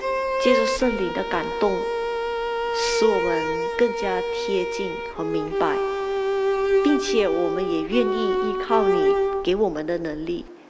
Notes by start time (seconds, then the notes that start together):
0.00 C5
0.80 A#4
5.14 G#4
5.50 G4
7.91 F#4
8.67 G4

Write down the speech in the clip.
借着圣灵的感动，使我们更加贴近和明白，并且我们也愿意依靠你给我们的能力，